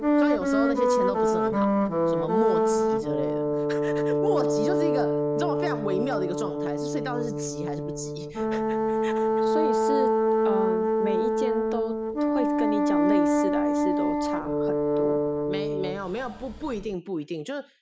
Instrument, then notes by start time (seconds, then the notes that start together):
bassoon
0.00 D4
0.39 C#4
0.74 B3
1.12 A3
1.51 G3
1.88 E3
2.26 A3
3.00 D3
8.34 A3
12.13 D4
14.43 D3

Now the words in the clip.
虽然有时候那些签都不是很好。什么墨吉之类的，墨吉就是一个你知道吗？非常微妙的一个状态，是所以到底是吉还是不吉？所以是嗯、呃，每一间都会跟你讲类似的，还是都差很多？没没有没有不不一定不一定，就是